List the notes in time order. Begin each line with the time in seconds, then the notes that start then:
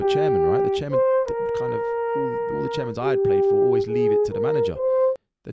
0.00 G4
0.90 C5
1.26 A#4
3.01 G4
3.86 G#4
4.30 A#4
4.75 C5